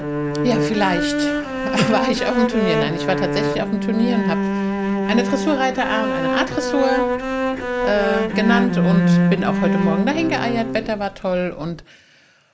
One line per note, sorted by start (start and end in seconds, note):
0.00 0.72 D3
0.73 1.44 D4
1.44 2.16 C4
2.17 2.50 B3
2.50 2.87 A3
2.87 3.57 D3
3.57 5.74 G3
5.75 6.47 C4
6.50 7.19 B3
7.19 7.55 C4
7.60 7.93 B3
7.93 8.29 A3
8.32 8.68 G3
8.68 9.37 F3
9.37 10.09 G3
10.10 10.82 C3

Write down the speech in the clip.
Ja, vielleicht war ich auf dem Turnier. Nein, ich war tatsächlich auf dem Turnier und habe eine Dressurreiter A und eine A-Dressur äh, genannt und bin auch heute Morgen dahin geeiert. Wetter war toll und